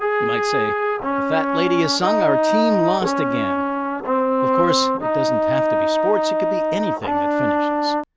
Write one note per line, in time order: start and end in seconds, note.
0.00 1.00 G#4
1.02 2.02 C#4
2.02 3.02 D#4
3.04 4.04 C#4
4.05 5.00 C4
5.00 7.00 D#4
7.05 8.04 D4